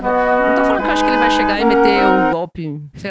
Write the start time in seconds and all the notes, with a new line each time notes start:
0.00 B3 F#4 D#5
0.39 C#4
0.77 G#3 D#4 B4 G#5
1.56 A#3 C#4 A#4 F#5
1.94 C4 D#4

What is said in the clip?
Não, não tô falando que eu acho que ele vai chegar e meter o golpe, sei